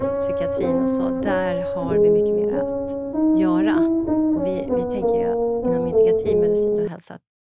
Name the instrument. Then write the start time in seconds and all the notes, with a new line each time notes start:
tuba
0.00 C#4
0.62 C4
1.26 C#4
1.89 G#3
2.52 C#4
3.13 D#4
3.74 E4
4.07 D#4
4.36 C#4
4.69 B3
5.01 A#3
5.62 B3
5.92 A3
6.25 G#3